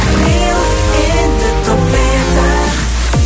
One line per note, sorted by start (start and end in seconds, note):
0.00 0.54 G3
0.00 1.63 D#4
0.00 0.82 A#4
0.00 0.29 D#5
0.31 0.54 D5
0.54 1.09 G#3
0.54 1.07 C5
0.82 1.08 G#4
1.10 1.63 D#3
1.10 2.16 G4
1.10 1.64 A#4
1.63 2.18 E3
1.63 2.69 C4
1.63 2.18 C5
2.16 2.69 F3
2.16 2.69 F4
2.16 2.69 G#4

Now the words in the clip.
Nieuw in de top 40.